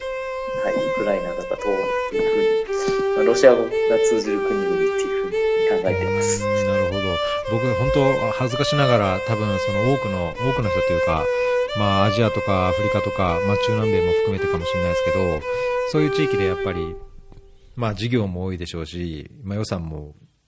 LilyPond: \new Staff \with { instrumentName = "violin" } { \time 4/4 \tempo 4 = 113 c''2. b'4 | a'4 g'2 a'4 | g'2 a'4 ais'4 | c''4 d''4 c''2 |
d''4 c''2~ c''8 b'8 | c''4 b'4 d''4 c''4~ | c''4 b'4 a'4 g'8 c''8~ | c''4 b'4 g'2 | }